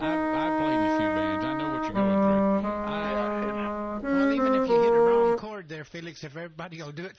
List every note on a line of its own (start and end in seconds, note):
0.00 1.92 D#4
1.93 2.62 G3
2.62 4.01 G#3
4.01 4.36 C#4
4.36 4.67 C4
4.67 5.37 A#3